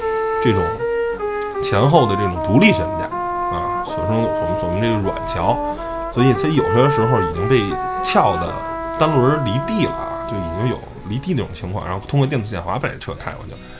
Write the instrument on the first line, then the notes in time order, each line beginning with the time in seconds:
trombone
0.00 A4
0.78 A#4
1.19 G#4
1.53 G4
1.96 F4
2.33 D#4
3.10 F4
3.88 D#4
5.02 E4
5.40 D4
5.76 E4
6.16 F#4
6.34 G4
6.56 A4
7.33 G4
7.70 F#4
8.48 E4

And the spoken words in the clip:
这种前后的这种独立悬架啊，所称的我们所们这个软桥，所以它有些时候已经被翘的。单轮离地了啊，就已经有离地那种情况，然后通过电子限滑把这车开过去。